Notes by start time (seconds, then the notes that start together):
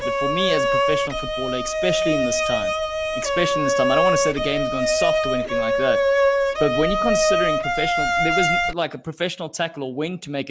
0.00 C#5
1.10 D#5
3.24 C#5
4.35 D#5
5.48 C#5
6.55 D#5
7.63 F5